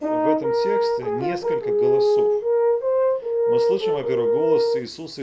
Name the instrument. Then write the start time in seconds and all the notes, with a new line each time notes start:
horn
0.01 D#4
0.41 A#4
1.02 G#4
1.20 F4
1.42 A#4
1.61 G#4
2.41 A#4
2.81 C5
3.22 A#4
3.80 A4
4.02 A#4